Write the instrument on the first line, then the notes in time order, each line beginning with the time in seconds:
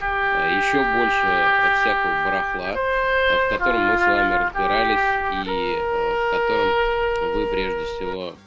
oboe
0.00 G4
2.74 C5
3.59 F4
4.54 G4
5.46 A#4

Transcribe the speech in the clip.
а еще больше всякого барахла, э, в котором мы с вами разбирались и э, в котором вы прежде всего